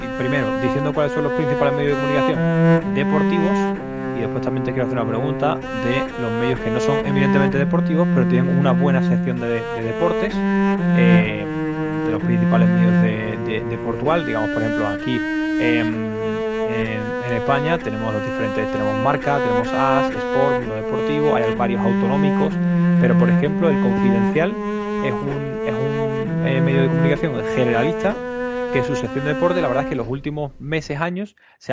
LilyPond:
\new Staff \with { instrumentName = "cello" } { \time 4/4 \tempo 4 = 64 c'4 b4 c'8 e8 g4 | c2 c'8 ais8 a8 g8 | f2 ais8 a8 g8 f8 | dis4 f4 ais,4 d'4 |
dis'4 a4 b4 c'4~ | c'8 b8 c'8 b8 a4 g4 | f4 g4 gis4 a4 | e4 a4 b4 c'4 | }